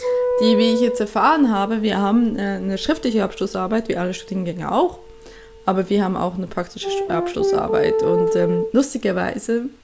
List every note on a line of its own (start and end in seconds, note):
0.00 1.09 B4
1.09 6.81 A4
6.81 7.09 G4
7.09 7.36 F4
7.38 7.65 G4
7.65 8.74 A4